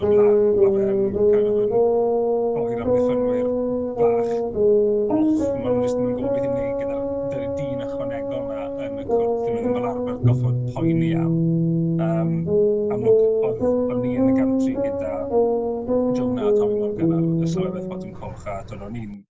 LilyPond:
\new Staff \with { instrumentName = "tuba" } { \time 4/4 \tempo 4 = 106 gis4 g4 gis4 ais4~ | ais4 b2 ais4 | gis4 dis'8 cis'8 b4 cis'4~ | cis'1 |
ais4 b4 b,4 e4~ | e2 gis4 a4 | b4 c'4 cis'4 ais4 | b4 gis4 e4 fis4 | }